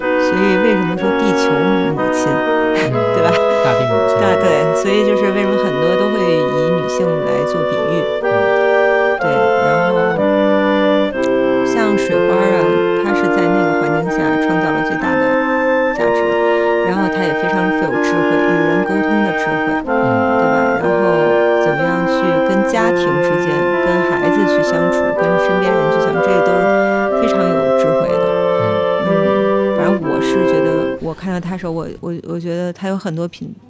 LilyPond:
<<
  \new Staff \with { instrumentName = "clarinet" } { \time 4/4 \tempo 4 = 62 b'4 cis''4 dis''4 e''4~ | e''4 dis''2~ dis''16 d''8.~ | d''8 g''4 f''8. fis''16 d''4 c''8~ | c''4. f''4 g''4 a''8~ |
a''8 ais''4 g''4 gis''4 g''8~ | g''8 f''4 g''2 a''8~ | a''2 g''4 f''4 | e''4 d''2 c''4 | }
  \new Staff \with { instrumentName = "horn" } { \time 4/4 fis'2. b'4 | cis''4 b'2. | a'8 d''4 c''4 b'4 g'8~ | g'8 a'4 ais'2 c''8~ |
c''8 d''4 ais'2~ ais'8~ | ais'8 c''4 d''4 c''4.~ | c''4 d''4. c''8 d''4~ | d''8 c''4. b'4 g'4 | }
  \new Staff \with { instrumentName = "clarinet" } { \time 4/4 dis'4 cis'4 dis'4 gis'4 | fis'1~ | fis'8 g'4 a'4 d'4 e'8~ | e'8 f'2 dis'4.~ |
dis'8 f'4 dis'4 f'4 dis'8~ | dis'8 c'4 f'4 e'4 f'8~ | f'2 g'2~ | g'4 a'4 g'8. f'16 e'4 | }
  \new Staff \with { instrumentName = "bassoon" } { \time 4/4 b4 ais4 b8 ais8 gis4 | ais4 b2.~ | b8 ais4 a4 g4 c8~ | c8 f4 d'4 dis'4 c'8~ |
c'8 ais4 dis'4 d'4 dis'8~ | dis'8 a4 ais4 c'4 f8~ | f8 e'8 d'8 c'8 b8 a8 b8 g8 | c'4 f4 g4 c4 | }
>>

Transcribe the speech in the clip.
所以为什么说地球母亲？嗯，对吧？大地母亲，大，对，所以就是为什么很多都会以女性来做比喻，嗯对，然后像水花啊，她是在那个环境下创造了最大的价值，然后她也非常富有智慧，与人沟通的智慧，嗯对吧？然后怎么样去跟家庭之间、跟孩子去相处、跟身边人去相处，这些都是非常有智慧的。嗯嗯，反正我是觉得，我看到他的时候，我我我觉得他有很多品